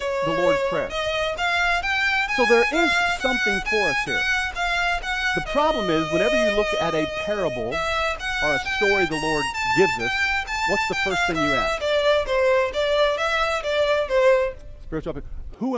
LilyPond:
\new Staff \with { instrumentName = "violin" } { \time 4/4 \tempo 4 = 132 cis''2 dis''4 f''4 | g''4 gis''4 f''4 fis''4 | gis''4 fis''4 f''4 fis''4 | dis''1~ |
dis''4 e''4 fis''4 g''4 | ais''4 a''4 g''4 a''4 | g''8 f''8 e''4 d''4 c''4 | d''4 e''4 d''4 c''4 | }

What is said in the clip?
the Lord's Prayer. So there is something for us here. The problem is, whenever you look at a parable or a story the Lord gives us, what's the first thing you ask? Spiritual who